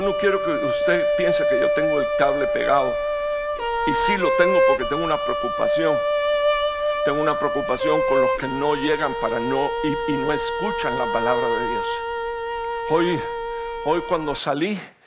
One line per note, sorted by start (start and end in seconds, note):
0.00 3.58 D5
3.58 4.18 A#4
4.18 4.78 C5
4.79 7.79 D5
7.79 8.39 C5
8.40 14.38 A#4